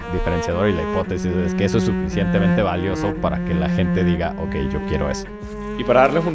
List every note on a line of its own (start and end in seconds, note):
0.00 0.51 A#3
0.51 1.04 G#3
1.05 2.11 F#3
2.11 2.62 F3
2.62 3.15 D#3
3.15 4.20 F3
4.20 5.25 G3
5.26 6.32 G#3